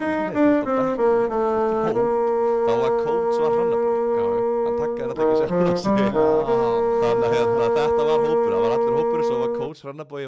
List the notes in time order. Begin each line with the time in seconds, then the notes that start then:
0.00 D#4
0.33 D4
0.65 C4
0.97 A#3
1.28 A3
1.93 A#3
5.16 D#3
5.48 F3
5.83 G3
6.12 D#3
6.45 A#3